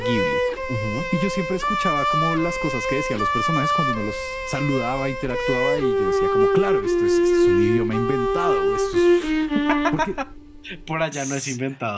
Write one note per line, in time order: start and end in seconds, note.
0.00 0.53 B4
0.56 1.60 C5
1.60 2.37 D5
2.37 3.16 C5
3.18 3.94 D5
3.94 5.25 C5
5.29 5.79 B4
5.79 6.84 G4
6.84 7.89 F4
7.92 8.93 G4
8.93 9.19 F4
9.22 9.48 D#4
9.48 10.01 D4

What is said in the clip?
Ghibli. Y yo siempre escuchaba como las cosas que decían los personajes cuando uno los saludaba, interactuaba y yo decía como, claro, esto es, esto es un idioma inventado, esto es... Porque Por allá no es inventado.